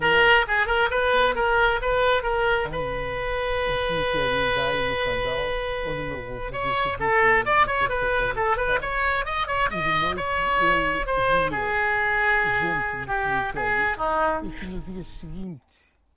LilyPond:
\new Staff \with { instrumentName = "oboe" } { \time 4/4 \tempo 4 = 133 ais'4 gis'8 ais'8 b'4 ais'4 | b'4 ais'4 b'2~ | b'1~ | b'2~ b'8 cis''4 a'8~ |
a'8 d''8 cis''8 b'4 a'8 b'8 cis''8~ | cis''8 dis''8 cis''8 dis''4 cis''4.~ | cis''8 c''4 gis'2~ gis'8~ | gis'4 g'4 gis'4 dis'4 | }